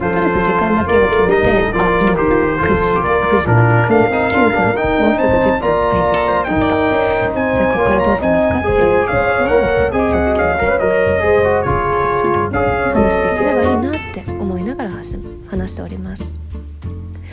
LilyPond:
<<
  \new Staff \with { instrumentName = "trumpet" } { \time 4/4 \tempo 4 = 139 c''2 d''4 dis''4 | d''4 c''2 d''4 | ais'4 f''2 g''4 | a''4 ais''2 g''4~ |
g''4 gis''4. ais''8 gis''4~ | gis''4 f''4 fis''4 gis''8 fis''8 | f''4 dis''2 cis''4~ | cis''4 f''4 dis''2 | }
  \new Staff \with { instrumentName = "horn" } { \time 4/4 a'2 ais'4. a'8 | ais'2 a'4 ais'4 | f'4 ais'2. | c''4 d''2 ais'4~ |
ais'4 c''4 cis''4 dis''4 | c''4 cis''2 dis''4~ | dis''8 cis''4. c''4 gis'4~ | gis'4 cis''2 c''4 | }
  \new Staff \with { instrumentName = "trombone" } { \time 4/4 f'2. dis'4 | f'4 g'4 f'2 | d'4. dis'8 f'8 d'8 dis'4~ | dis'4 f'2 dis'4~ |
dis'2 f'4 dis'4 | gis'2 ais'4 gis'4~ | gis'8 ais'16 b'16 ais'4 gis'8 fis'8 f'4~ | f'4 gis'4 a'4 gis'8 fis'8 | }
  \new Staff \with { instrumentName = "tuba" } { \time 4/4 f2 ais8 a8 g4 | f4 dis4 f4 ais4 | ais,4 ais8 c'8 d'8 ais8 dis'8 d'8 | c'4 ais2 dis'4 |
cis'4 c'4 ais4 c'4 | gis4 cis'4 ais4 c'4 | cis'4 fis4 gis4 cis4~ | cis4 cis'4 fis4 gis4 | }
>>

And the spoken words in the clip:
とりあえず時間だけは決めてあ今 9時あ9時じゃない 9, 分もうすぐ10分はい10 分経った。じゃあここからどうしますかっていうのを即興で。そう話していければいいなって思いながら話しております。